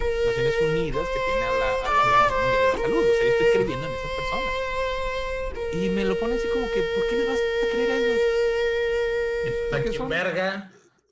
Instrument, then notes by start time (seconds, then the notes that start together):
viola
0.00 A#4
0.93 C5
1.85 D5
2.29 C5
2.77 A#4
3.67 C5
5.55 A#4